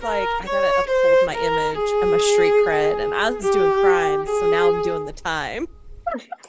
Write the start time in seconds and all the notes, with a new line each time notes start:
0.00 A#4
0.46 C#5
0.86 C5
1.33 A#4
1.74 G#4
3.41 G4
4.25 G#4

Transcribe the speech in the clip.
like, I got to uphold my image and my street cred. And I was doing crimes. So now I'm doing the time.